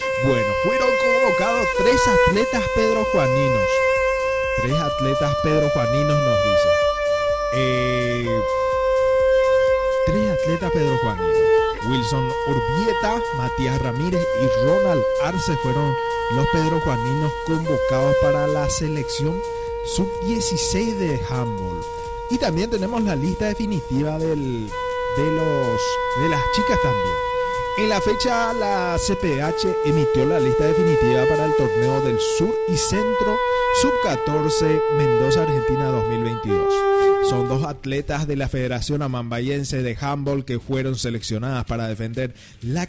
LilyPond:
\new Staff \with { instrumentName = "violin" } { \time 4/4 \tempo 4 = 51 c''4. b'8 c''2 | d''2. c''4~ | c''4 ais'8 a'8 ais'2 | c''4 ais'2 c''4 |
ais'1~ | ais'4 b'2.~ | b'4 a'2. | b'4 a'2 g'4 | }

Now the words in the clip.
Bueno, fueron convocados tres atletas Pedro Juaninos. Tres atletas Pedro Juaninos nos dice. Eh, tres atletas Pedro Juanino. Wilson Urbieta, Matías Ramírez y Ronald Arce fueron los Pedro Juaninos convocados para la selección sub-16 de handball. Y también tenemos la lista definitiva de, los, de las chicas también. En la fecha, la CPH emitió la lista definitiva para el torneo del Sur y Centro Sub-14 Mendoza Argentina 2022. Son dos atletas de la Federación Amambayense de Handball que fueron seleccionadas para defender la